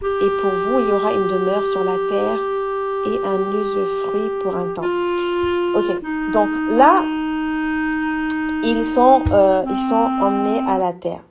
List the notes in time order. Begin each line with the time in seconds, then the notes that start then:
0.01 G4
4.80 F4
6.01 D#4
9.62 C4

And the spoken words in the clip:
et pour vous, il y aura une demeure sur la terre et un usufruit pour un temps. Ok, donc là, ils sont, euh, ils sont emmenés à la terre.